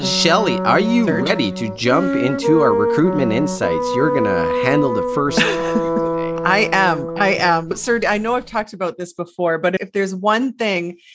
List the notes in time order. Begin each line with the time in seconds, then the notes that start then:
0.00 F#3
1.84 C#4
2.41 A#3
3.01 F#3
3.59 B3
5.26 E3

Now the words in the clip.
Shelly, are you Serge? ready to jump into our recruitment insights? You're going to handle the first topic today. I am. I am. Sir, I know I've talked about this before, but if there's one thing